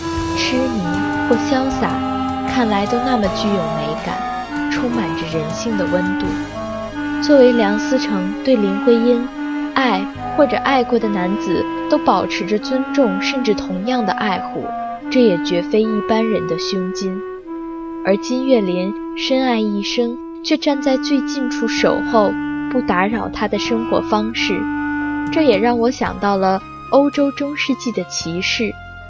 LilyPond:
\new Staff \with { instrumentName = "clarinet" } { \time 4/4 \tempo 4 = 74 e'4 d'4 c'4. b8 | a4 b8 d'8 e'8 a8 d'4 | a8 d'2 cis'4 d'8 | cis'8 b4 e'2 cis'8~ |
cis'4 b4 ais8 d'4 fis'8~ | fis'4. e'2~ e'8~ | e'4. d'2~ d'8~ | d'4 e'4 d'2 | }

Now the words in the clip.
痴迷或潇洒，看来都那么具有美感，充满着人性的温度。作为梁思成对林徽因爱或者爱过的男子都保持着尊重甚至同样的爱护，这也绝非一般人的胸襟。而金岳霖深爱一生，却站在最近处守候。不打扰他的生活方式，这也让我想到了欧洲中世纪的骑士，